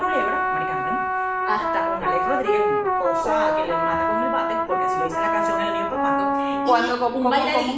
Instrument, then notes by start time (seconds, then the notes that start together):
trombone
0.00 F#4
1.60 E4
2.03 F#4
2.44 G#4
2.84 F#4
3.04 E4
3.26 D#4
3.69 E4
4.69 F#4
5.11 E4
5.93 C#4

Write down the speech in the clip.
culebra, Marc Anthony, hasta un Alex Rodríguez, como cosa que le mata con el bate, porque así lo dice la canción El cuándo. y ¿Cuándo, cómo, cómo, bailarín,